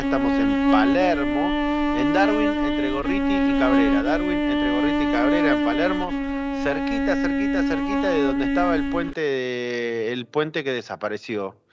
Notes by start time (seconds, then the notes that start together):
0.00 C#4
0.98 D4
3.04 C#4
4.04 D4
6.07 C#4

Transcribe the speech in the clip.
Estamos en Palermo, en Darwin, entre Gorriti y Cabrera. Darwin, entre Gorriti y Cabrera, en Palermo, cerquita, cerquita, cerquita de donde estaba el puente, el puente que desapareció.